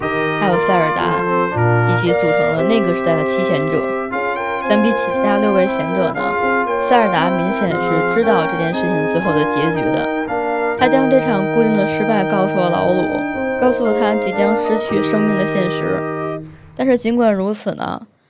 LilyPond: <<
  \new Staff \with { instrumentName = "trumpet" } { \time 4/4 \tempo 4 = 117 dis''4 d''4 c''4 ais'4 | f''4 e''2. | f''8 g''8 gis''4 g''2 | f''4 g''2 f''4 |
g''4 gis''2 g''4 | f''4 g''2.~ | g''2. f''4~ | f''8 dis''2.~ dis''8 | }
  \new Staff \with { instrumentName = "horn" } { \time 4/4 ais'2 a'4 f'4 | d''4 c''2. | gis'8 ais'8 c''2~ c''8 ais'8 | gis'4 cis''4 c''8 ais'8 gis'4 |
ais'4 gis'4 ais'2~ | ais'1~ | ais'2 c''2 | ais'1 | }
  \new Staff \with { instrumentName = "trombone" } { \time 4/4 g'4 f'4. c'8 d'4 | ais'4 g'2. | f'2. e'4 | f'2 e'4 c'4 |
cis'4 dis'4 f'4 dis'4 | d'4 dis'2.~ | dis'1 | d'4 g'2. | }
  \new Staff \with { instrumentName = "tuba" } { \time 4/4 dis4 ais4 f4 ais,4 | ais4 c'2. | cis'4 c'8 ais8 c'2 | cis'8 c'8 ais4 c'4 f4 |
ais4 c'4 d'4 dis'4 | ais4 dis2.~ | dis4 dis'8 d'8 c'8 ais8 gis4 | ais4 dis2. | }
>>